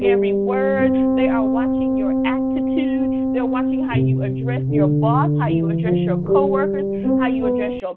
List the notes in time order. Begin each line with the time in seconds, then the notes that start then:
0.00 G3
0.78 C4
3.93 C3
4.68 D3
5.46 E3
5.84 F3
6.27 G3
7.03 C4
7.41 B3